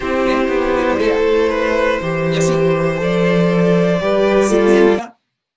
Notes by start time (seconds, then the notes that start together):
0.00 C4 E4 G4 C5
0.48 B3
0.99 A3 A4
1.49 B4
2.01 E3 G4 C5
2.97 F3 A4 D5
4.00 G3 G4 B4
4.49 F4 A4